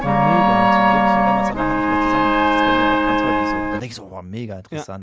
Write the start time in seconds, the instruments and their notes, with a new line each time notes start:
0.00 bassoon G3, clarinet A#3, oboe C#5, flute A#5
1.52 bassoon G#3, clarinet D#4, oboe C5, flute G#5